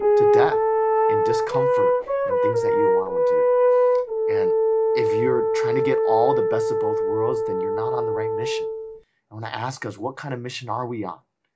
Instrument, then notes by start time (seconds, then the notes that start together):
horn
0.00 G#4
0.49 A4
1.50 B4
2.06 C#5
2.29 B4
2.53 A#4
3.06 B4
4.07 A4